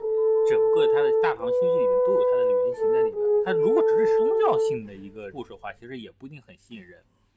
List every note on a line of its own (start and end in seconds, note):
0.00 1.38 A4
1.39 2.77 B4
2.77 3.12 A4
3.12 3.45 G#4
3.45 4.83 A4